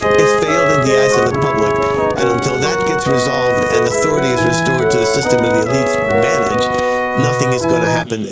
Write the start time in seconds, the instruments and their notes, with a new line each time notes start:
0.00 tuba G#3, trombone G#4, horn C5, trumpet D#5
0.45 tuba C#4, horn C#5, trumpet E5
0.84 tuba G#3, horn C5, trumpet D#5
1.11 trombone F#4
1.30 tuba C#3, trombone E4, horn G#4, trumpet C#5
1.77 tuba C#4
1.96 tuba B3, trombone D#4
2.16 tuba A#3, trombone C#4, horn F#4, trumpet F#5
2.38 tuba G#3, horn G#4
2.59 tuba F#3, trombone F#4, horn A#4
3.03 tuba B3, horn B4, trumpet D#5
3.68 tuba A3
3.89 tuba G#3, trombone E4, trumpet E5
4.14 tuba F#3, trumpet F#5
4.36 tuba E3, trumpet G#5
4.78 tuba A3, horn C#5, trumpet F#5
5.23 tuba B3, trombone D#4, horn B4
5.64 trombone G#4, horn C#5, trumpet E5
6.08 tuba A#3, trombone F#4
6.49 tuba B3, horn B4, trumpet D#5
7.17 tuba B2
7.60 tuba E3, trombone E4, trumpet G#5
7.84 trombone D#4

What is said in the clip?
It's failed in the eyes of the public, and until that gets resolved and authority is restored to the system that the elites manage, nothing is going to happen mm.